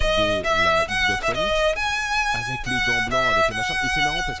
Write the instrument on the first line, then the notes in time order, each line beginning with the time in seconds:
violin
0.00 D#5
0.43 E5
0.88 F#5
1.22 E5
1.34 D#5
1.75 G#5
2.65 F#5
3.10 E5
3.50 F#5